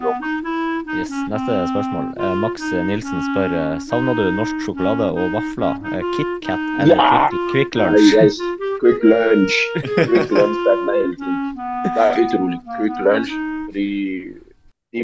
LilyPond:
\new Staff \with { instrumentName = "clarinet" } { \time 4/4 \tempo 4 = 140 b8 dis'8 e'4 dis'8 cis'8 c'4~ | c'4 f'4 dis'4 cis'4~ | cis'4 dis'2 cis'4 | dis'4 cis'8 dis'8 f'4 dis'4~ |
dis'4 f'4 dis'4. f'8 | g'8 gis'8 ais'2 gis'8 fis'8 | f'2 cis'4 b4~ | b4. ais8 b8 cis'8 dis'4 | }